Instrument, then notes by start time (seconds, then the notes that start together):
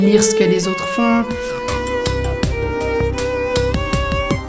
violin
0.00 A4
0.62 C#5
1.21 B4
2.50 A#4
3.13 B4
3.74 C#5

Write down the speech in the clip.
lire ce que les autres font.